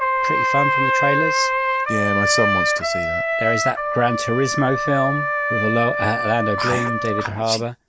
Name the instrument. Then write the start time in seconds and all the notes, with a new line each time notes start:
trumpet
0.00 C5
1.85 D5
2.81 E5
3.75 D5